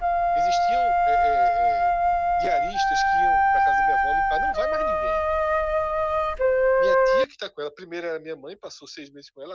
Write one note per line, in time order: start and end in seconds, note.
0.00 2.71 F5
2.71 4.53 G5
4.53 6.35 D#5
6.38 7.24 C5